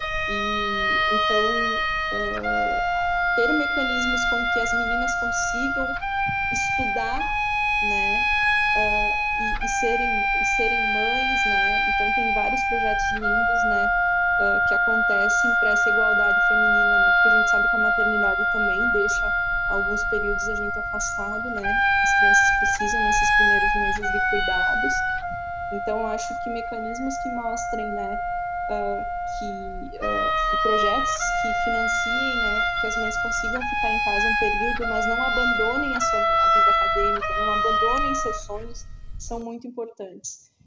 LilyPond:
\new Staff \with { instrumentName = "oboe" } { \time 4/4 \tempo 4 = 50 dis''2 f''2~ | f''4 g''4 gis''2 | g''2. f''4~ | f''1~ |
f''2 g''4 gis''4 | fis''4 f''2.~ | f''4 dis''4 f''2 | gis''4 f''4 e''4 dis''4 | }